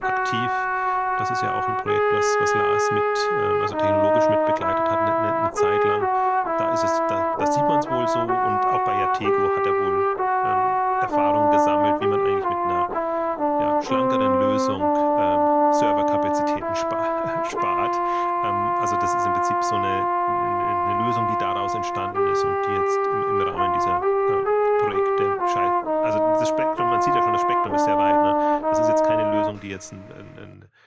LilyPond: \new Staff \with { instrumentName = "trombone" } { \time 4/4 \tempo 4 = 65 fis'2 gis'2 | dis'4 e'4 gis'8 fis'8 e'4 | d'8 e'8 fis'4 g'4 fis'4 | d'4 g'8 f'8 e'8 d'8 c'4 |
d'2 e'4 f'4~ | f'1 | g'4. f'8 g'8 gis'8 g'8 f'8 | dis'4 f'4 d'4 dis'4 | }